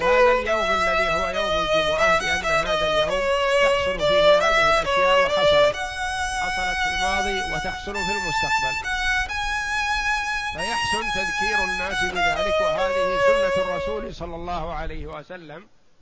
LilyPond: \new Staff \with { instrumentName = "violin" } { \time 4/4 \tempo 4 = 136 b'4 e''2 dis''4~ | dis''8 e''8 fis''8 e''8 dis''4 cis''4~ | cis''4 d''4 e''4 cis''4 | d''4 fis''2.~ |
fis''2 a''2 | fis''4 gis''2. | ais''4 gis''2 fis''8 f''8 | dis''4 cis''2. | }